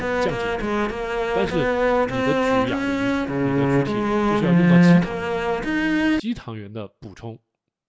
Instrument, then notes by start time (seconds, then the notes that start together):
cello
0.00 B3
0.29 A#3
0.61 G#3
0.89 A#3
1.49 B3
2.09 C4
2.68 C#4
3.27 C#3
3.86 G#3
4.42 F3
5.03 A#3
5.63 D#4